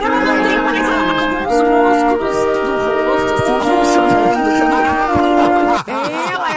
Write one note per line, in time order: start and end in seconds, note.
0.00 0.72 C4
0.00 1.45 D#4
0.00 0.74 G#4
0.00 1.43 G#5
0.72 1.45 G#3
0.72 1.47 C5
1.43 2.20 A#3
1.43 2.18 D4
1.43 5.77 A#4
1.43 2.16 F5
2.18 2.92 D#3
2.18 3.62 G4
2.18 3.62 D#5
2.92 3.61 D#4
3.61 4.33 D4
3.61 4.37 F4
3.61 4.34 F5
4.34 5.07 D#4
4.34 5.06 D#4
4.34 5.07 G5
5.06 5.77 D4
5.06 5.77 F4
5.06 5.77 F5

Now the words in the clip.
pra Ela não frente. tem mais não- alguns músculos do rosto, assim, funcionando também. Ela,